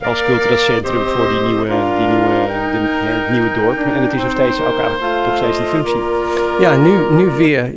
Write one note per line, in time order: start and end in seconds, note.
0.00 0.83 A#3
0.00 0.82 A#4
0.00 0.83 D5
0.00 0.81 F5
0.82 1.66 C4
0.82 1.65 G4
0.82 1.66 C5
0.82 1.66 D#5
1.67 2.49 D4
1.67 2.48 F4
1.67 4.16 A#4
1.67 2.48 F5
2.48 4.98 D#4
2.48 3.74 D#4
2.48 4.98 G5
3.76 4.17 D4
4.16 4.57 C4
4.16 5.82 C5
4.57 4.98 A#3
5.00 5.83 A3
5.00 7.48 F4
5.00 5.41 F5
5.41 5.82 D#5
5.82 7.48 A#3
5.82 7.48 A#4
5.82 7.48 D5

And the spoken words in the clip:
als cultureel centrum voor die nieuwe, die nieuwe, de, het nieuwe dorp. En het is nog steeds ook eigenlijk nog steeds die functie. ja, nu, nu weer.